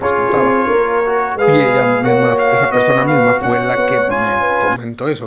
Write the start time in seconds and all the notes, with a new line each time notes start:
0.00 C#4 F4 G#4 C#5
0.34 C4
0.67 A#3 A#4
1.05 F#4
1.35 G#3 G#4 B4 F5
2.03 A#3 F#4 C#5 F#5
2.38 F5
2.70 B3 B4 D#5
3.07 F5
3.40 C#4 C#5 F#5
3.76 B3
4.07 C#4 F4 G#5
4.40 B4